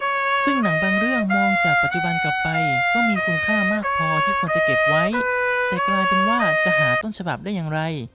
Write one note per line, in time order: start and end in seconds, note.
0.00 0.62 C#5
0.62 1.26 D#5
1.29 1.90 F5
1.90 2.53 F#5
2.53 3.15 F5
3.15 3.79 D#5
3.82 4.46 C#5
4.47 5.11 D#5
5.12 5.76 B4
5.76 6.39 C#5
6.39 7.01 D#5